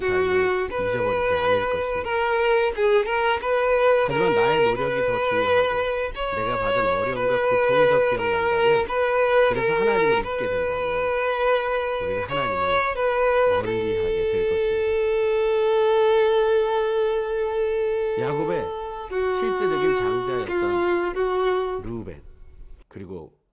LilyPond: \new Staff \with { instrumentName = "violin" } { \time 4/4 \tempo 4 = 88 fis'4 b'2 ais'4 | gis'8 ais'8 b'4 ais'4 b'4~ | b'4 cis''4. b'4. | ais'4 b'4 ais'4 b'4~ |
b'2 cis''4 b'4 | a'1~ | a'1 | fis'2 f'4 fis'4 | }